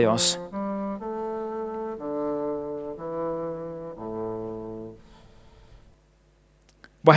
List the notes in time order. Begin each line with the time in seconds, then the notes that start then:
0.00 F3
0.51 G3
0.99 A3
1.98 D3
2.96 E3
3.96 A2